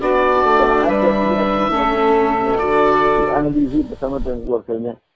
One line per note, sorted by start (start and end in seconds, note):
0.00 0.43 B3
0.00 1.71 D4
0.00 0.86 F#4
0.00 0.87 D5
0.43 0.86 A3
0.86 1.69 G3
0.86 1.71 B4
0.86 2.58 E5
1.69 2.55 A3
1.69 2.57 C#4
1.69 3.45 A4
2.58 3.47 D3
2.58 3.44 F#4
2.58 3.43 D5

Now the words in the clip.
sudah ada dia dulu waktu di dunia, di ahlihi bersama dengan keluarganya,